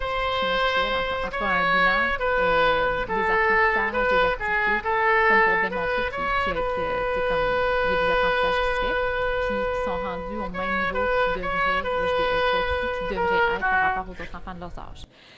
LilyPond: \new Staff \with { instrumentName = "oboe" } { \time 4/4 \tempo 4 = 137 c''2. cis''4~ | cis''4 b'2 a'4~ | a'4 b'4 gis'4 a'4~ | a'4 b'4 cis''4 b'4~ |
b'1~ | b'1 | cis''4 b'4 cis''4 b'4~ | b'2 ais'4 fis'4 | }